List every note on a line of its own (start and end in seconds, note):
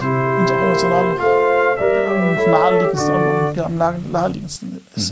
0.00 0.59 C3
0.00 1.16 E4
0.00 1.22 G4
0.00 1.18 C5
0.60 1.19 A#3
1.16 1.78 A3
1.16 1.75 F4
1.16 1.78 C5
1.16 1.76 F5
1.76 2.36 G3
1.76 2.07 A#4
1.76 2.07 D5
1.76 2.94 E5
2.07 2.36 G4
2.07 2.19 C#5
2.19 2.34 B4
2.36 2.94 A3
2.36 2.66 E4
2.36 2.95 C#5
2.69 2.82 A4
2.82 2.95 G4
2.95 3.56 D3
2.95 3.54 F#4
2.95 3.54 A4
2.95 3.56 D5